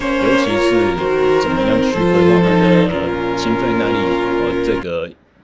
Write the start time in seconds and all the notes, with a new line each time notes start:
0.00 A#3 C#4 C5 C#5
0.48 F4 A#4
0.96 D#3 F#4 C5
1.44 C4
1.92 F3 F4 A4
2.42 D#4
2.88 A#2 C#4 F4 A#4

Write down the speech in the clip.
尤其是怎么样去规划他的心肺耐力哦，这个。